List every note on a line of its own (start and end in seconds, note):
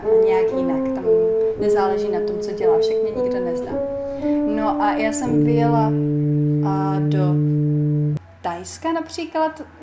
0.02 0.51 A3
0.51 1.03 C4
1.03 1.56 A3
1.58 2.60 G#3
2.60 3.12 A3
3.14 3.67 B3
3.70 4.20 C#4
4.20 5.26 D4
5.26 8.15 D3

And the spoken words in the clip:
nějak jinak, tam nezáleží na tom, co dělá, však mě nikdo nezdá. No a já jsem vyjela uh, do Tajska například.